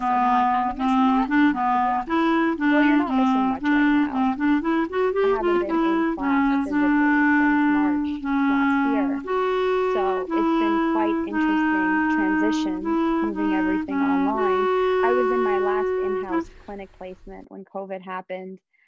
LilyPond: \new Staff \with { instrumentName = "clarinet" } { \time 4/4 \tempo 4 = 117 b4. c'4 d'8 b4 | e'4 d'4 c'4 d'4 | c'8 d'8 e'8 fis'8 g'8 f'8 e'4 | cis'4 d'2. |
cis'2 fis'2 | e'2 dis'2~ | dis'4 e'4 dis'4 cis'4 | fis'2.~ fis'8. e'16 | }